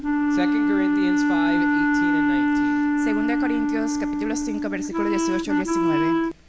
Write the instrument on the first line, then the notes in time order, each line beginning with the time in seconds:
clarinet
0.00 D4
4.91 E4
5.45 D4
5.64 E4